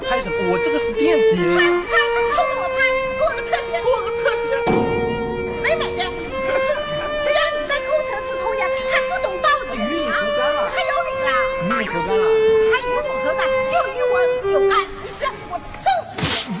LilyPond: \new Staff \with { instrumentName = "violin" } { \time 4/4 \tempo 4 = 129 c''8 ais'4. a'4 f'4 | ais'4 c''2 ais'4~ | ais'1~ | ais'4. c''4 d''4.~ |
d''8 c''2.~ c''8~ | c''4 d''2 c''4~ | c''4. ais'8 a'4. b'8 | c''2 b'4 g'4 | }